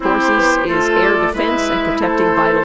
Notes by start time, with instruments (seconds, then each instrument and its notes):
0.00 bassoon C4, clarinet E4, oboe G4, flute C5
0.34 bassoon B3
0.67 bassoon A3, clarinet F4, oboe A4
1.01 flute D5
1.33 bassoon G#3, clarinet E4, oboe B4, flute E5
2.00 bassoon A3, oboe A4, flute C5